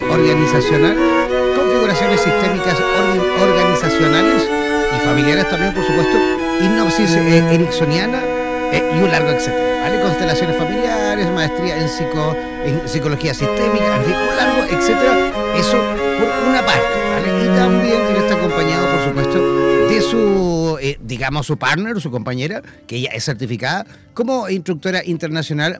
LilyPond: <<
  \new Staff \with { instrumentName = "violin" } { \time 4/4 \tempo 4 = 94 b'4. cis''8 dis''4 f''4 | fis''4 d''4 e''4 fis''4~ | fis''8 g''8 a''4 gis''2 | fis''1~ |
fis''1~ | fis''4 dis''4 gis''4 f''4 | dis''4 f''2 dis''4~ | dis''4 f''4 cis''2 | }
  \new Staff \with { instrumentName = "violin" } { \time 4/4 fis'4 gis'8 ais'8 b'2 | cis''4 b'4 a'2~ | a'4 b'2.~ | b'1~ |
b'1~ | b'4 c''4 dis''4 cis''4 | c''4 cis''2. | c''4 cis''4 gis'2 | }
  \new Staff \with { instrumentName = "viola" } { \time 4/4 dis'4 e'4 fis'4 gis'4 | fis'2 e'4 d'4~ | d'4 fis'4 e'2 | dis'1~ |
dis'1~ | dis'4 gis'4. dis'8 f'8 fis'8 | gis'2 ais'2 | gis'2 f'2 | }
  \new Staff \with { instrumentName = "cello" } { \time 4/4 b,4 b2 ais8 gis8 | ais4 b4 cis'4 d'4~ | d'4 dis'4 e'4 e4 | b1~ |
b1~ | b4 gis4 c'4 cis'4 | gis4 cis'8 c'8 ais8 gis8 fis4 | gis4 cis2. | }
>>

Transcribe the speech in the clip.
organizacional, configuraciones sistémicas organizacionales y familiares también, por supuesto, hipnosis ericksoniana, eh, y un largo etcétera, ¿vale? Constelaciones familiares, maestría en, psico, en psicología sistémica, en fin, un largo etcétera. Eso por una parte, ¿vale? Y también él está acompañado, por supuesto, de su, eh, digamos, su partner, su compañera, que ella es certificada como instructora internacional